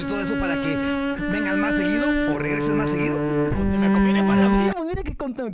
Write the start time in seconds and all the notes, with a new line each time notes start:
0.00 C#4
1.18 D4
2.35 D3
3.54 G3